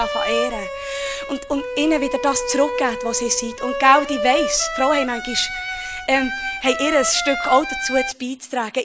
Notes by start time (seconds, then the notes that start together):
0.00 D5
0.49 C#5
1.54 B4
3.57 C#5
4.05 D5
4.59 E5
5.07 F#5
6.10 G5
6.64 E5
7.13 F5
7.62 G5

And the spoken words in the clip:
ehren und, und ihnen wieder das zurückgeben, was sie sind. Und Geld, ich weiss, Frauen haben manchmal, ähm, haben ihr ein Stück auch dazu beizutragen.